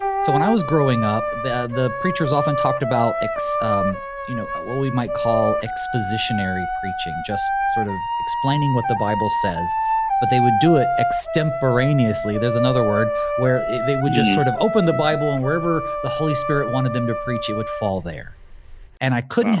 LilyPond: \new Staff \with { instrumentName = "flute" } { \time 4/4 \tempo 4 = 107 g'4 d''2 cis''4 | d''4 e''4 d''4 cis''4~ | cis''4 d''4 fis''2~ | fis''4 g''4 ais''4.~ ais''16 g''16 |
ais''4 a''4 g''4 f''4 | e''2 d''2 | e''4 fis''4 e''4. d''8~ | d''1 | }